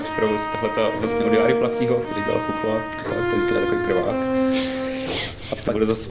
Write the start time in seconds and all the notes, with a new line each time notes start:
0.00 D#4
1.03 A#3
2.04 D#4
3.09 F4
4.05 C4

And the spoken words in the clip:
připravuje se tahle ta vlastně od Jary Plachýho, který dělal chuchla, tak teďka je takový krvák. A to bude zase